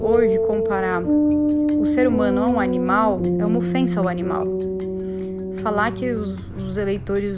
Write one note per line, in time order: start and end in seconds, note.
0.00 1.04 A3
1.04 2.10 D4
2.10 3.15 B3
3.19 4.20 F3
4.20 6.31 F#3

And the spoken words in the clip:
hoje, comparar o ser humano a um animal é uma ofensa ao animal. Falar que os, os, eleitores